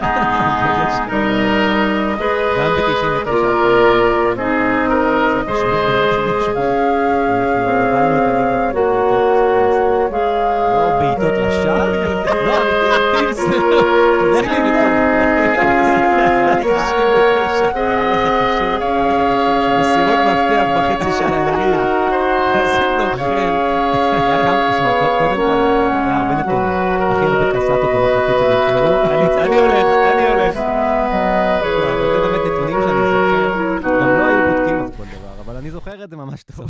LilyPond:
<<
  \new Staff \with { instrumentName = "flute" } { \time 4/4 \tempo 4 = 55 gis'4 dis''2 d''4 | dis''2 f''2 | fis''4~ fis''16 f''4 dis''4.~ dis''16~ | dis''16 cis''4 dis''4 f''4 fis''8.~ |
fis''4~ fis''16 f''2 fis''8.~ | fis''4~ fis''16 f''2 fis''8.~ | fis''4 dis''4 e''4 fis''4 | e''8 dis''8 cis''2 b'4 | }
  \new Staff \with { instrumentName = "oboe" } { \time 4/4 dis'4 ais'4 b'4 ais'4 | gis'8 ais'8 c''4 cis''2~ | cis''2.~ cis''16 c''8.~ | c''16 ais'4 gis'2 cis''8.~ |
cis''16 dis''4 cis''2~ cis''8 ais'16~ | ais'16 c''4 cis''2~ cis''8.~ | cis''16 b'8 ais'8 b'4.~ b'16 cis''4 | b'2 ais'4 fis'4 | }
  \new Staff \with { instrumentName = "clarinet" } { \time 4/4 b4 dis'4 gis'4 f'4 | dis'4 gis'2. | fis'4~ fis'16 gis'4 ais'4 gis'8.~ | gis'16 f'4 dis'4 f'4 ais'8.~ |
ais'16 gis'2. fis'8.~ | fis'4~ fis'16 gis'2 cis'8.~ | cis'16 fis'2.~ fis'8. | b4 gis'4 fis'8. e'16 dis'4 | }
  \new Staff \with { instrumentName = "bassoon" } { \time 4/4 gis4 g4 gis4 ais4 | c'4 gis4 cis'4 c'4 | ais4~ ais16 gis4 fis4 gis8.~ | gis16 ais4 c'4 cis'8 c'8 ais8.~ |
ais16 c'4 cis'2 dis'8.~ | dis'4~ dis'16 cis'4. b8 ais8 gis16~ | gis16 fis4 b4.~ b16 ais4 | gis8 fis8 e4 fis4 b,4 | }
>>